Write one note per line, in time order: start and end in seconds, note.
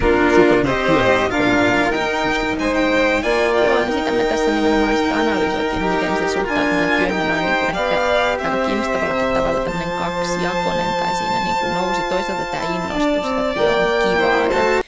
0.00 0.64 A#3
0.00 0.66 D4
0.00 0.64 F4
0.00 0.63 A#4
0.64 1.29 C4
0.64 1.29 G4
0.64 1.29 C5
0.64 1.30 D#5
1.29 1.90 D4
1.29 1.93 F4
1.29 2.58 A#4
1.29 1.91 F5
1.90 2.54 D#4
1.90 3.22 D#4
1.90 2.55 G5
2.59 3.23 G#3
2.59 3.23 C5
2.59 2.74 G#5
2.74 3.22 G5
3.22 3.85 A#3
3.22 3.87 F4
3.22 3.87 D5
3.22 3.53 G#5
3.53 6.43 G5
3.85 5.78 D#3
3.85 5.80 D#4
3.85 7.41 A#4
5.78 6.43 D#4
5.78 6.44 G4
6.44 7.09 D4
6.44 7.08 F4
6.44 7.08 G#5
7.08 7.74 D#4
7.08 9.67 G4
7.08 7.72 G5
7.41 7.73 C5
7.73 8.39 B3
7.73 8.37 D5
7.73 8.38 F5
8.38 9.04 C4
8.38 12.90 C5
8.38 9.67 E5
9.05 9.66 C3
9.66 11.59 F3
9.66 14.17 F4
9.66 13.54 A5
11.59 12.56 F4
12.58 12.90 E4
12.90 13.22 D4
12.90 14.18 D5
13.22 13.54 C4
13.55 14.52 A#3
13.55 14.49 G5
14.17 14.49 E4
14.17 14.81 C5
14.49 14.81 A3
14.49 14.81 F#4
14.49 14.81 A5